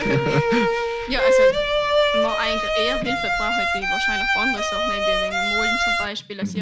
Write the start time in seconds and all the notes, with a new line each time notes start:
0.00 A#4
1.17 C5
1.52 D5
2.28 D#5
3.05 F5
3.81 G5
4.56 D#5
5.30 F5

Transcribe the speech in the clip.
Ja, also man eigentlich eher Hilfe brauche die wahrscheinlich bei anderen Sachen, wie wegen dem Molden zum Beispiel, dass ich Mhm.